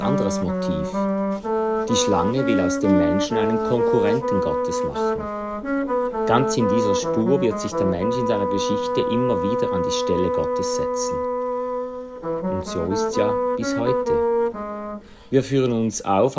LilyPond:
\new Staff \with { instrumentName = "bassoon" } { \time 4/4 \tempo 4 = 128 g4 fis4 g4 a4 | b4 cis'4 d'4 a4 | ais4 b4. a8 gis4 | cis'8 b8 a4 b4 e8 fis8 |
gis8 e8 b2.~ | b1~ | b2 e8 fis8 gis8 a8 | b4 cis'8 b8 ais4 gis4 | }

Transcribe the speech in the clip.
anderes Motiv. Die Schlange will aus dem Menschen einen Konkurrenten Gottes machen. Ganz in dieser Spur wird sich der Mensch in seiner Geschichte immer wieder an die Stelle Gottes setzen. Und so ist's ja bis heute. Wir führen uns auf,